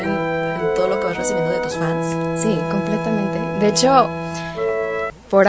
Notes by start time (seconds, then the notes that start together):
0.00 E3 E4 B4 G5
0.58 A3 C5 F#5
1.13 B3 D#4 B4
1.71 E3 E4 G#5
4.54 A3 C#5 E5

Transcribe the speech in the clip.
en, en todo lo que vas recibiendo de tus fans? Sí, completamente. De hecho, por